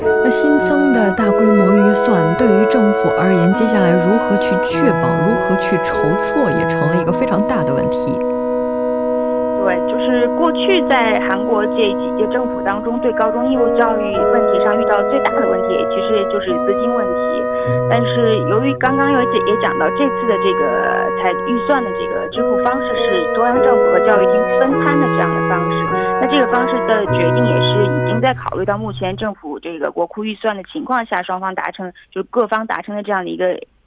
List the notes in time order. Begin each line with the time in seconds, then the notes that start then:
0.00 A3 D#4 F#4 F#5
0.59 F#3
1.17 G#3 E4 B4 E5
1.77 F#5
2.36 A3 C#5
3.51 B3 D#4 B4
4.70 E3 E4 G#5
5.30 F#3
5.91 G#3
6.49 E3
7.06 B3 D#4 F#5
12.98 D#5
13.53 A#3 C#4
14.13 G#3 B3 E5
15.29 A#3 F#4 C#5
16.47 B3 B4 D#5
17.66 B2
18.82 F#3 A#4 C#5
22.34 B3 B4 D#5
22.94 A#3
23.51 G#3 B3 E5
24.11 F#3 D#5
24.68 E3 G#4 C#5
25.88 F#3 F#4 A#4
26.50 E4
27.04 B2 D#4 F#4 B4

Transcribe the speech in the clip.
那新增的大规模预算对于政府而言，接下来如何去确保、如何去筹措，也成了一个非常大的问题。对，就是过去在韩国这几届政府当中，对高中义务教育问题上遇到最大的问题，其实就是资金问题。但是由于刚刚有也也讲到，这次的这个财预算的这个支付方式是中央政府和教育厅分摊的这样的方式，那这个方式的决定也是已经在考虑到目前政府这个国库预算的情况下，双方达成就是各方达成的这样的一个